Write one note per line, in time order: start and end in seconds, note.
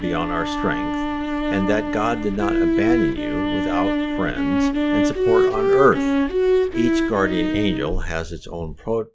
0.00 2.37 D4
2.39 3.15 E4
3.15 4.34 D4
4.35 4.74 C#4
4.74 5.13 D4
5.15 5.51 F#4
5.51 5.90 G4
5.93 6.29 C#4
6.29 6.68 F#4
6.73 7.12 E4
7.14 7.93 D#4